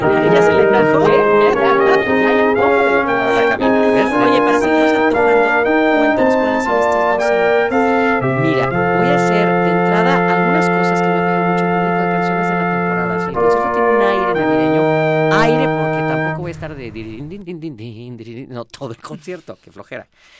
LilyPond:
<<
  \new Staff \with { instrumentName = "trumpet" } { \time 4/4 \tempo 4 = 117 ais'2 c''4 cis''8 dis''8~ | dis''4 f''4 g''4 gis''4~ | gis''4 g''4 f''4 g''4 | a''2 g''4 f''4 |
e''4 f''2.~ | f''1~ | f''2 d''2 | g''1 | }
  \new Staff \with { instrumentName = "horn" } { \time 4/4 g'8 gis'8 ais'4. gis'8 g'4 | gis'2 ais'4 gis'4 | ais'1 | c''4 d''2 c''4~ |
c''1~ | c''1~ | c''2 ais'2~ | ais'1 | }
  \new Staff \with { instrumentName = "trombone" } { \time 4/4 dis'2. cis'4 | dis'4 cis'2 dis'4 | f'4 dis'4 d'4 dis'4~ | dis'4 f'4 ais'4 a'4 |
g'4 a'2.~ | a'1~ | a'2 f'2 | dis'1 | }
  \new Staff \with { instrumentName = "tuba" } { \time 4/4 dis8 f8 g8 dis8 gis4 ais4 | c'4 cis'4 ais4 c'4 | d'4 dis'4 ais4 dis'8 d'8 | c'4 ais2 c'4 |
c4 f2.~ | f1~ | f2 ais2 | dis1 | }
>>